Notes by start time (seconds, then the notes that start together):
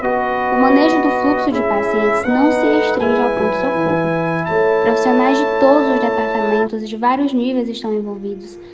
0.00 B3 F#4 B4 D#5
1.50 C#4 E4 G#4 E5
2.23 B3 D#4 B4 F#5
2.61 A3
2.99 G#3 E4 G#5
3.37 F#3
3.74 E3
4.45 A3 C#5 A5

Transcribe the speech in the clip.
O manejo do fluxo de pacientes não se restringe ao pronto-socorro. Profissionais de todos os departamentos e de vários níveis estão envolvidos,